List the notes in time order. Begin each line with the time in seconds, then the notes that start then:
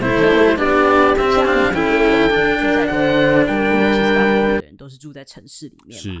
0.00 A3 E4 A4 C5
0.56 B3 D4 G4 D5
1.17 C4 E5
1.44 D4 F5
1.72 C#4 E4 A4 G5
2.29 D4
2.60 A#4
2.86 D3 C5 F#5
3.47 G3 A#4 G5